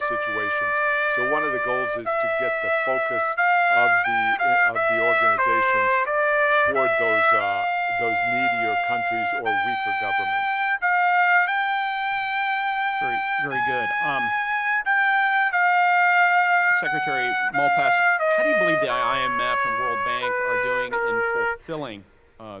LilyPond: \new Staff \with { instrumentName = "trumpet" } { \time 4/4 \tempo 4 = 89 d''2. e''4~ | e''4 f''4 g''8 f''8 e''4 | c''4 d''4 e''4 f''4~ | f''2 g''2 |
f''4 g''2. | gis''2 g''4 f''4~ | f''4 fis''4 f''4 dis''4 | cis''2 b'4 ais'4 | }